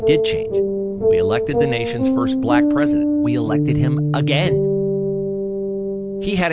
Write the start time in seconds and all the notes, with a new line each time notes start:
0.00 A3
0.50 G3
1.00 A3
1.52 A#3
1.98 C4
2.46 D4
3.45 D3
4.44 G3